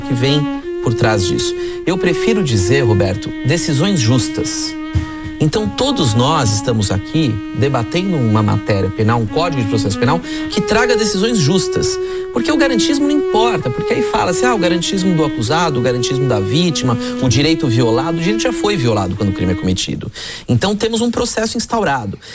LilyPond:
\new Staff \with { instrumentName = "viola" } { \time 4/4 \tempo 4 = 97 cis'4 f'2 fis'4 | f'4 dis'2.~ | dis'4 cis'2 dis'4~ | dis'2. cis'4 |
b8 dis'8 gis'4 fis'2 | e'4 fis'4 gis'4 fis'8 e'8 | dis'4 fis'2 b4 | e'2. dis'4 | }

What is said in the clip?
que vem por trás disso. Eu prefiro dizer, Roberto, decisões justas. Então, todos nós estamos aqui debatendo uma matéria penal, um código de processo penal, que traga decisões justas. Porque o garantismo não importa, porque aí fala-se, ah, o garantismo do acusado, o garantismo da vítima, o direito violado, o direito já foi violado quando o crime é cometido. Então, temos um processo instaurado.